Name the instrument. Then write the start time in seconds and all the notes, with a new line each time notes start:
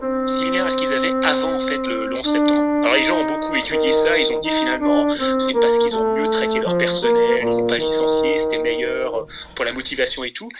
bassoon
0.00 C4
2.23 D4
2.91 D#4
3.69 D#3
4.42 D#4
4.79 D4
5.18 C4
5.53 A#3
5.90 A3
6.65 F3
7.01 A#3
7.40 A#2
7.77 D#3